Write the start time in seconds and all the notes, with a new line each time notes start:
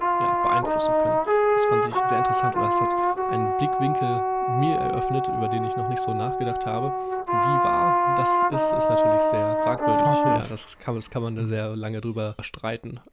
0.00 F4
0.65 D#4
1.26 G#4
1.94 F#4
2.54 F4
3.16 F#4
7.27 F4
8.51 D#4
9.78 D4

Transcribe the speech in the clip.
ja, beeinflussen können. Das fand ich sehr interessant und das hat einen Blickwinkel mir eröffnet, über den ich noch nicht so nachgedacht habe. Wie wahr das ist, ist natürlich sehr fragwürdig. Fragwürdig. Ja, das kann, das kann man da sehr lange drüber streiten.